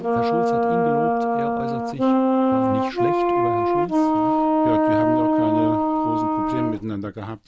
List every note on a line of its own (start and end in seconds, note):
0.00 1.94 A#3
1.95 2.92 C4
2.92 3.86 F4
3.86 6.77 D#4